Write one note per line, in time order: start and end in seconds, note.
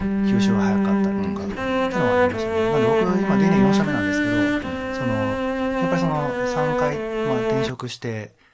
0.00 1.50 G3
1.57 1.91 C4
1.91 2.29 B3
2.32 3.07 A3
3.07 3.84 G3
3.84 4.61 D4
4.62 6.15 C4
6.15 6.92 B3
6.92 7.69 A3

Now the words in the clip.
吸収が早かったりとか、ってのはありましたね。なんで僕今 DNA4 社目なんですけど、その、やっぱりその3回、まあ転職して、